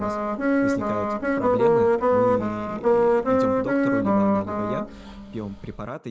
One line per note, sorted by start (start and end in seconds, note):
0.00 0.37 G#3
0.37 0.78 C#4
0.79 1.20 G#3
1.21 1.41 C#4
1.41 1.58 B3
1.58 1.99 A#3
1.99 2.39 B3
2.39 2.79 G#3
2.82 3.23 A#3
3.24 3.64 C4
3.65 4.03 C#4
4.03 4.44 G3
4.45 4.86 G#3